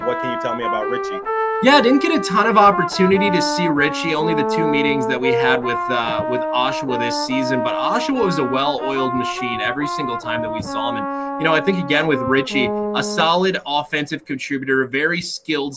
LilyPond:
\new Staff \with { instrumentName = "trombone" } { \time 4/4 \tempo 4 = 144 e'4. f'8 g'4 a'4 | g'2~ g'8 f'8 e'8 d'8~ | d'4 cis'4 a2~ | a8 ais4 f'4 dis'4.~ |
dis'8 d'4 dis'2 cis'8~ | cis'4 dis'8 f'4 fis'4 f'8~ | f'8 dis'4 cis'2~ cis'8~ | cis'4 c'4 gis2 | }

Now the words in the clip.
What can you tell me about Ritchie? Yeah, I didn't get a ton of opportunity to see Ritchie. Only the two meetings that we had with uh, with Oshawa this season, but Oshawa was a well-oiled machine every single time that we saw him. And you know, I think again with Ritchie, a solid offensive contributor, a very skilled